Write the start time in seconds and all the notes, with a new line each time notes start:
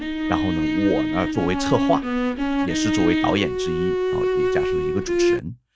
0.00 D#4
1.35 C#4
2.02 B3
2.37 C#4
2.68 D#4
3.36 F#4
5.07 F4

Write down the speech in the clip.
然后呢我呢作为策划，也是作为导演之一，然后也加上了一个主持人，